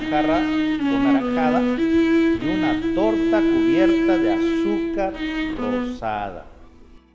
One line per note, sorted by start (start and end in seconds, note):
0.00 0.79 D#4
0.79 1.19 C#4
1.19 1.77 B3
1.77 2.38 E4
2.41 2.81 D#4
2.81 5.14 E4
5.14 5.54 D#4
5.57 5.98 B3